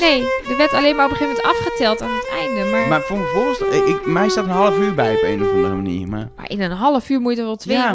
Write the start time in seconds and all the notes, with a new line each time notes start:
0.00 C#5
0.18 C5
0.44 C#5
0.87 A#4
2.02 B4
2.24 C5
3.16 B4
3.58 G4
4.03 F#4
4.51 G4
4.97 A4
5.37 G4